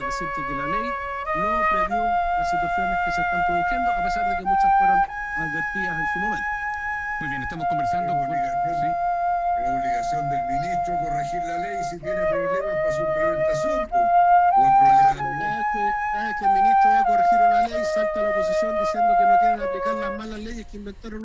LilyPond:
\new Staff \with { instrumentName = "flute" } { \time 4/4 \tempo 4 = 95 cis''2 dis''4 f''4~ | f''2. g''4 | gis''1 | f''1~ |
f''2. dis''8 cis''8 | dis''2 f''4 g''4 | gis''2 g''4 f''4 | dis''2 f''4 cis''4 | }